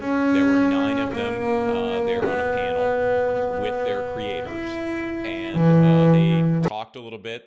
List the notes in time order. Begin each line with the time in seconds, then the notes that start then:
0.00 C#4
1.13 A#3
2.24 B3
4.46 E4
5.54 E3